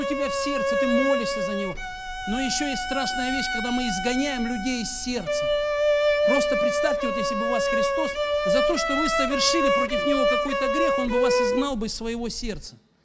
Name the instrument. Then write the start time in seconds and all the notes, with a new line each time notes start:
violin
0.00 C#5
1.76 F#5
5.26 D5
6.99 C#5
8.14 D5
8.75 E5
9.30 C#5
9.89 D5
10.49 C#5
11.09 B4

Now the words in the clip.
у тебя в сердце, ты молишься за него. Но еще есть страшная вещь, когда мы изгоняем людей из сердца. Просто представьте, вот если бы вас Христос за то, что вы совершили против Него какой-то грех, Он бы вас изгнал бы из своего сердца.